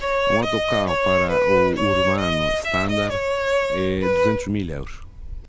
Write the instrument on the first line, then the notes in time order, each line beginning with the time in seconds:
violin
0.00 C#5
0.42 D#5
0.87 C#5
1.28 B4
1.76 C#5
2.18 D#5
2.64 E5
2.89 D#5
3.09 C#5
4.01 B4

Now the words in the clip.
Um autocarro para o urbano standard é 200 mil euros.